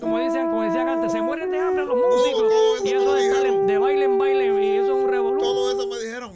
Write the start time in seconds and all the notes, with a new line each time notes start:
0.01 E4
1.40 F#4
1.87 B4
2.32 A4
2.78 G4